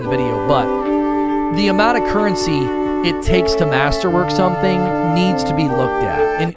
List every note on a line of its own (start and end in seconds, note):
0.00 0.43 B3
0.00 3.26 D4
0.00 1.64 G4
0.00 0.81 B4
0.43 0.82 C4
0.81 3.25 D4
0.81 3.24 A4
1.64 3.24 F#4
3.24 4.06 A3
3.24 4.07 C#4
3.24 5.67 A4
3.24 4.06 E5
4.06 4.88 D3
4.06 6.50 D4
4.06 5.67 F5
4.89 5.28 D4
5.28 5.67 C4
5.67 6.08 A#3
5.67 6.09 G4
5.67 6.48 G5
6.09 6.50 A3
6.09 6.49 A4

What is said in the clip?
the video, but the amount of currency it takes to masterwork something needs to be looked at. And